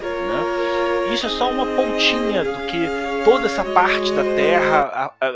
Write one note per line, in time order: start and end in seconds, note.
0.00 1.20 A#3
0.00 1.21 F4
0.00 1.21 A#4
0.00 1.21 C#5
1.21 2.42 C4
1.21 2.43 D#4
1.21 3.03 G#4
1.21 2.41 D#5
2.44 3.64 C#4
2.44 3.62 G#4
2.44 3.64 F5
3.04 4.22 C#5
3.62 4.83 G#3
3.62 4.83 F#4
3.62 4.83 D#5
4.22 4.83 C5